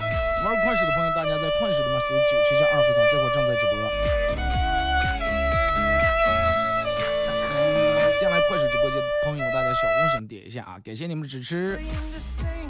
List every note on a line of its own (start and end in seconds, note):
0.00 1.23 E5
1.23 4.36 D5
4.37 5.20 F#5
5.20 6.84 E5
6.84 9.34 D5
9.38 10.19 E5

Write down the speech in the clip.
玩快手的朋友，大家在快手里面搜九七七二和尚，这会儿正在直播。进来快手直播间的朋友们，大家小红心点一下啊，感谢你们的支持。